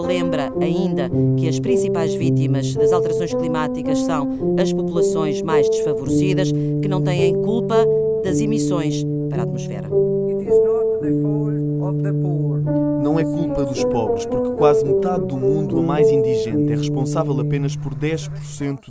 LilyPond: \new Staff \with { instrumentName = "tuba" } { \time 4/4 \tempo 4 = 109 c'4 f4 c4 g4 | c4 a4 b4 c'4 | f4 g4 a4 d4~ | d4 g4 a4 d4~ |
d4 fis4 g4 a4 | d2. d'4~ | d'8 cis'8 b8 ais8 b8 a8 g8 fis8 | g8 e8 a4 d2 | }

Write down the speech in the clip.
lembra ainda que as principais vítimas das alterações climáticas são as populações mais desfavorecidas, que não têm culpa das emissões para a atmosfera. Não é culpa dos pobres, porque quase metade do mundo, a mais indigente, é responsável apenas por 10%